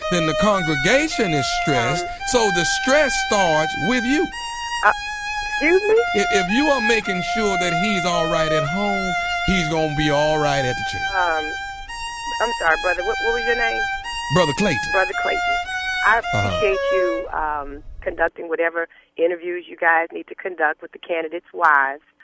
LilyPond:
\new Staff \with { instrumentName = "violin" } { \time 4/4 \tempo 4 = 111 dis''4 fis''4 f''2 | g''1 | ais''4 gis''2 f''4 | gis''4 f''2 dis''4 |
f''2 g''2~ | g''2 ais''4. gis''8 | g''2 ais''4 gis''4 | f''4 fis''4 f''8 dis''8 cis''4 | }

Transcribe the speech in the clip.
Then the congregation is stressed. so the stress starts with you. Excuse me? If, if you are making sure that he's all right at home, he's going to be all right at the church. Um, I'm sorry, brother. What, what was your name? Brother Clayton. Brother Clayton. I Uh-huh. appreciate you um, conducting whatever interviews you guys need to conduct with the candidates' wives.